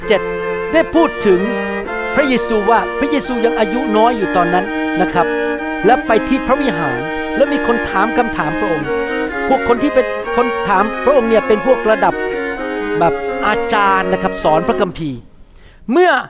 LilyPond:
<<
  \new Staff \with { instrumentName = "trumpet" } { \time 4/4 \tempo 4 = 129 c''2 d''4 dis''4 | f''4 d''2 g''4~ | g''4 gis''4 g''4 gis''4 | g''4 gis''2 g''4 |
gis''4 g''4 gis''4 fis''4 | f''4 dis''4 g''4 gis''4~ | gis''2 fis''2 | f''2 dis''2 | }
  \new Staff \with { instrumentName = "viola" } { \time 4/4 a'2 ais'2 | c''4 ais'2.~ | ais'1~ | ais'4 c''4 ais'2~ |
ais'2 c''4 ais'4 | gis'8 ais'8 c''4 cis''4 dis''4 | cis''4. c''8 ais'4 gis'4~ | gis'4 ais'2 gis'8 fis'8 | }
  \new Staff \with { instrumentName = "cello" } { \time 4/4 f'2. g'4 | f'2. dis'4~ | dis'4 f'4 dis'4 d'4 | dis'2 f'4 dis'4 |
f'4 dis'2 cis'8 dis'8 | f'8 fis'8 gis'4 ais'4 gis'8 fis'8 | f'2 fis'8 f'8 dis'4 | cis'2. c'4 | }
  \new Staff \with { instrumentName = "bassoon" } { \time 4/4 f2 ais8 a8 g4 | a4 ais2 dis4 | dis'4 d'4 dis'4 ais4 | dis'8 d'8 c'4 d'4 dis'4 |
d'4 dis'4 gis4 ais8 c'8 | cis'4 gis4 ais4 c'4 | cis'8 c'8 ais8 cis'8 dis'8 cis'8 c'8 gis8 | cis'8 c'8 ais8 gis8 fis4 gis4 | }
>>